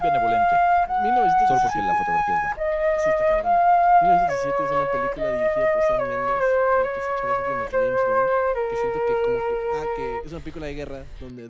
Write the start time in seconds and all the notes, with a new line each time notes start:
0.00 F5
0.86 F#5
1.68 G#5
2.56 D#5
3.42 F5
4.28 C#5
5.17 D#5
5.98 C#5
6.40 C5
6.83 C#5
7.72 C5
8.54 A#4